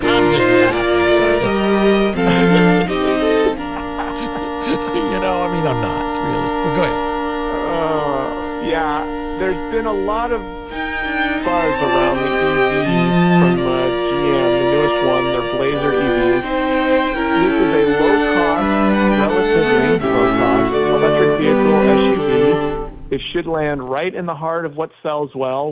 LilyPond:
<<
  \new Staff \with { instrumentName = "violin" } { \time 4/4 \tempo 4 = 84 ais'8 c''8 d''4 dis''4 f''4 | dis''4 f''2.~ | f''1~ | f''2. g''4 |
a''4 g''4 a''4 ais''4~ | ais''2 g''2~ | g''4 fis''4 e''8 fis''16 g''16 fis''4 | e''4 d''4 b'4 a'4 | }
  \new Staff \with { instrumentName = "violin" } { \time 4/4 f'4 ais'2 a'4 | g'8 a'8 ais'2.~ | ais'1~ | ais'1 |
c''8 d''8 dis''2 d''4~ | d''2. c''4 | ais'8 a'4. b'4 a'4 | g'8 fis'4. g'2 | }
  \new Staff \with { instrumentName = "viola" } { \time 4/4 d'8 dis'8 f'4 g'4 c'8 d'8 | dis'4 d'2.~ | d'1~ | d'2. dis'4~ |
dis'8 f'8 g'4 f'2~ | f'2 g'8 f'8 dis'4 | e'4 d'2~ d'8 b8 | cis'4 a4 b8 c'8 d'4 | }
  \new Staff \with { instrumentName = "cello" } { \time 4/4 ais,4 ais8 a8 g4 f4 | c'4 ais2.~ | ais1~ | ais2. dis'8 d'8 |
c'2 f4 ais4~ | ais2 b4 c'4 | cis'4 d'4 g4 a4 | a,4 d4 g4 d4 | }
>>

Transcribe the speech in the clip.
I'm just laughing. Sorry, go ahead. you know, I mean, I'm not really, but go ahead. Uh, yeah, there's been a lot of buzz around the EV from uh, GM, the newest one, their Blazer EV. This is a low cost, relatively low cost electric vehicle SUV. It should land right in the heart of what sells well.